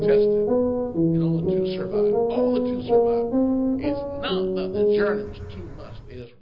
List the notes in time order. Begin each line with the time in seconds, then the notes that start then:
0.00 G#3
0.47 B3
0.94 E3
1.44 F#3
1.91 G#3
2.12 A#3
2.34 B3
2.88 A#3
3.31 C4
3.82 C#4
4.29 F#3
4.73 G#3